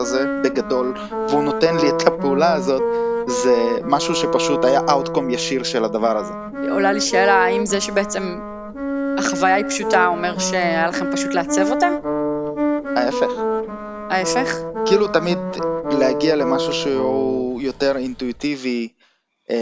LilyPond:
\new Staff \with { instrumentName = "bassoon" } { \time 4/4 \tempo 4 = 110 cis'4 gis4 a4 e4 | fis4 ais4 b4 e4~ | e2. gis4 | cis'4 ais4 gis2 |
cis'2 a8 gis8 fis4 | cis'4 d'4 d4 d'8 cis'8 | b8 a8 gis4 e4 a8 gis8 | fis8 e8 d4 e4 a,4 | }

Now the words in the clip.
הזה בגדול והוא נותן לי את הפעולה הזאת זה משהו שפשוט היה אאוטקום ישיר של הדבר הזה. עולה לי שאלה האם זה שבעצם החוויה היא פשוטה אומר שהיה לכם פשוט לעצב אותה? ההפך. ההפך? כאילו תמיד להגיע למשהו שהוא יותר אינטואיטיבי